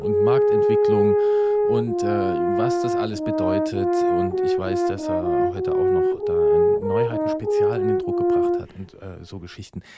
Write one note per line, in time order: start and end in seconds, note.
0.00 1.86 G#4
1.86 3.09 F4
3.11 3.71 D#4
3.71 4.30 F4
4.30 4.61 F#4
4.64 4.95 F4
4.96 5.22 D#4
5.22 5.52 F4
5.55 6.17 F#4
6.19 6.80 G#4
6.82 7.10 A#4
7.10 7.41 D#4
7.43 7.73 G#4
7.73 8.02 F#4
8.02 8.64 F4